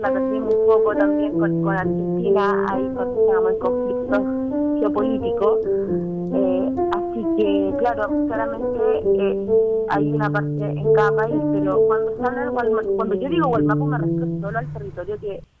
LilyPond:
\new Staff \with { instrumentName = "tuba" } { \time 4/4 \tempo 4 = 133 c'4 a4 d'4 e4 | f4 g4 c'8 b8 a4 | b4 c'4 d'4 c'8 ais8 | a8 g8 f4 c'4 f'4 |
e'8 d'8 cis'4 d'8 cis'8 b8 a8 | g4 a4 d2 | a4 d'4 a4 b4 | a8 g8 fis8 e8 d4 e4 | }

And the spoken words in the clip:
la perdimos un poco también con, con Argentina, ahí cuando estábamos en conflictos geopolíticos, eh, así que, claro, claramente eh, hay una parte en cada país, pero cuando se habla del cuando yo digo Gualmapu me refiero solo al territorio que